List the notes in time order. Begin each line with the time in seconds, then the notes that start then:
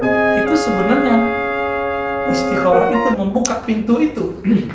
0.00 C4 G#4 D#5 G#5
0.44 C#4 C#5 F5
2.25 C4
2.69 A#3 F#4 F#5
2.92 F4 A#5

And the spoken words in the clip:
Itu sebenarnya istikharah itu membuka pintu itu.